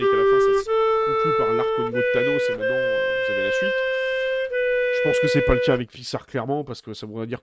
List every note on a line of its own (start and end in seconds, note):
0.00 0.64 G4
0.65 1.92 A4
1.92 2.56 B4
2.59 4.50 C5
4.50 5.79 B4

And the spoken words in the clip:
et qu'à la fin ça se conclue par l'arc au niveau de Thanos et maintenant vous avez la suite. Je pense que c'est pas le cas avec Pixar clairement parce que ça voudrait dire